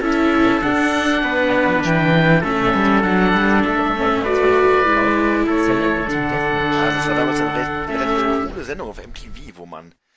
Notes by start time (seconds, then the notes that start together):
0.00 C#4 E4 A4 E5
0.61 D4 F#5
1.22 B3 B4
1.83 E3 G5
2.40 A3 C#4 A4 E5
2.74 G3
3.02 F#3 D4 F#5
3.33 G3
3.64 A3 E5
3.96 C#4
4.22 F#4 B4 D5
4.84 G#3 E4
5.46 A3 A4 C#5
6.07 D3 D4 F#5
7.86 A3 C#4 E5
8.16 G4